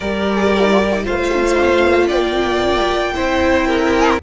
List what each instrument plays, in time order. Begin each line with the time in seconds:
0.00 cello G3, viola G4, violin A#4 D5
1.04 cello A3, viola F4, violin C5 F5
2.07 cello A#3, violin D5 G5
3.14 cello C4, viola E4, violin C5
3.66 violin A#4